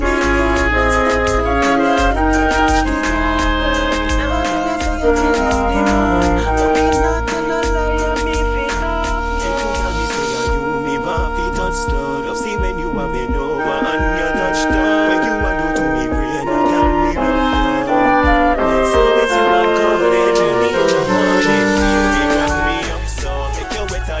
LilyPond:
<<
  \new Staff \with { instrumentName = "flute" } { \time 4/4 \tempo 4 = 84 cis''4 dis''4 f''4 g''4 | gis''2 f''2~ | f''4 g''4 f''2~ | f''1~ |
f''2. g''4~ | g''2~ g''8 gis''8 ais''4 | gis''4 g''8 f''8 dis''4 f''8 dis''8 | d''4 c''4 ais'4 a'4 | }
  \new Staff \with { instrumentName = "oboe" } { \time 4/4 gis'2 cis''8 c''8 ais'4 | c''2. ais'4~ | ais'1~ | ais'1~ |
ais'1~ | ais'1 | c''4 d''4 c''2~ | c''8 ais'4 a'4 g'4 fis'8 | }
  \new Staff \with { instrumentName = "clarinet" } { \time 4/4 f'4 gis'2 dis'4~ | dis'2. d'8 c'8 | d'4 dis'4 d'2~ | d'1~ |
d'2. dis'4~ | dis'2. f'4 | dis'4 d'4 g'4 f'4~ | f'4 g'8 d'2~ d'8 | }
  \new Staff \with { instrumentName = "bassoon" } { \time 4/4 cis'4 c'4 cis'4 dis'4 | gis2. ais8 gis8 | g8 f8 dis4 ais2~ | ais1~ |
ais2. dis'4~ | dis'2. d'4 | c'4 b4 c'8 ais8 a4 | ais4 e8 fis8 g4 d4 | }
>>